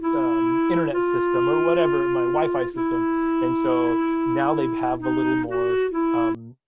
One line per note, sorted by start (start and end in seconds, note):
0.00 0.90 E4
0.90 2.72 F4
2.73 4.99 E4
4.99 5.44 D#4
5.47 5.90 F#4
5.90 6.35 E4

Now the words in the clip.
um, internet system or whatever my wi-fi system. And so now they have a little more um,